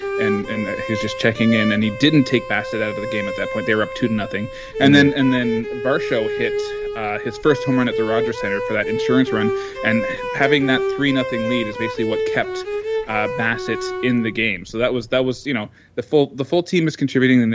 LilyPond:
\new Staff \with { instrumentName = "violin" } { \time 4/4 \tempo 4 = 133 g'4 c''2 d''4 | c''1~ | c''2~ c''8 a'4 b'8 | a'8 gis'2.~ gis'8~ |
gis'8 b'4 a'4 b'4 a'8~ | a'8 g'4 c''4 b'8 a'8 g'8~ | g'8 c''4. b'8 a'4 fis'8 | gis'8 a'8 b'4 fis'2 | }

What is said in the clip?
And and he was just checking in, and he didn't take Bassitt out of the game at that point. They were up two to nothing, and then and then Varsho hit uh, his first home run at the Rogers Center for that insurance run, and having that three nothing lead is basically what kept uh, Bassitt in the game. So that was that was you know the full the full team is contributing and,